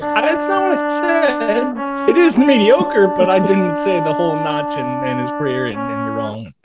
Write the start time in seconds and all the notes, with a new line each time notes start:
0.00 D4
1.75 C#4
2.36 D4
5.73 C#4